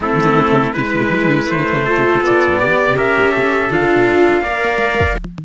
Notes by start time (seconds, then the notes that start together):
0.00 A3 C4 E4 A4
0.73 G#3 E4 B4
1.46 A3 C5
1.85 F4 A4
2.21 B3 D5
2.58 G4 D5
2.96 C#4 A#4 E5
3.31 A4
3.69 D4 F4 F5
4.41 A#3 A#4 D5